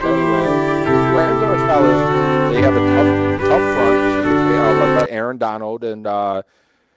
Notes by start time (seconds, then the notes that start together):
0.00 E3 E4 G4 C5
0.43 D3 D5
0.85 C3 A4
1.69 D3 D4 F#4
2.12 C4
2.53 G2 B3 D4 G4
3.38 G3 D4 G4 B4
4.23 D3 F#4 A4
4.64 C4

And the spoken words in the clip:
But anyway, the Rams are a solid. They have a tough tough front with uh, led by Aaron Donald and uh,